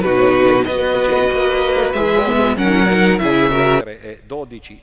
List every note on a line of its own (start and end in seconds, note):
0.00 0.66 B2
0.00 0.67 D#4
0.00 0.64 F#4
0.00 0.63 B4
0.64 1.30 B3
0.64 2.54 B4
0.64 1.90 D#5
0.70 1.95 F#4
1.30 1.94 A#3
1.92 2.56 G#3
1.92 2.26 G#4
1.92 2.55 E5
2.26 2.56 B3
2.56 3.19 F#3
2.56 2.87 C#4
2.56 3.21 A#4
2.56 3.18 F#5
2.89 3.19 D#4
3.18 3.81 C#3
3.18 3.50 E4
3.18 3.50 G#4
3.18 3.81 E5
3.50 3.81 F#4
3.50 3.81 A#4